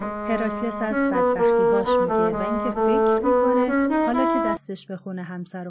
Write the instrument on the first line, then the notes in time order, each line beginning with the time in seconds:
bassoon
0.00 G#3
0.90 C#4
1.12 B3
1.38 A#3
1.84 B3
2.08 A3
2.31 G#3
2.74 A3
3.22 B3
3.66 C#4
3.89 D#4
4.12 E4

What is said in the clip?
هراکلس از بدبختیهاش میگه و اینکه فکر می‌کنه حالا که دستش به خونه همسر و